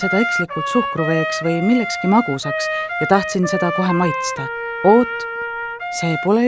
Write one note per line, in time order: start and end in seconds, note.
0.00 0.48 F5
0.49 0.96 C#5
0.96 1.43 D#5
1.43 2.40 F5
2.42 2.88 D#5
2.88 3.13 F5
3.13 3.37 D#5
3.42 3.88 D5
3.88 4.36 C5
4.36 5.79 A#4
5.79 6.28 F5